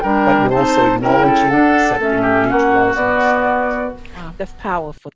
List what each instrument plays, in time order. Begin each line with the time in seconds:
0.00 bassoon G3, clarinet D4, oboe A#4, flute G5
0.49 bassoon C4, clarinet D#4, oboe C5, flute A5
0.99 bassoon C#4, clarinet E4, oboe A#4, flute G5
1.26 oboe A4
1.49 clarinet D4, bassoon D4, flute F#5
1.98 bassoon A3, clarinet C#4, flute E5
2.21 oboe G4
2.49 bassoon A#3, oboe F#4, flute F#5
2.95 bassoon B3, clarinet B3, flute D5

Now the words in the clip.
but you're also acknowledging, accepting, and neutralizing the sadness. Wow, that's powerful.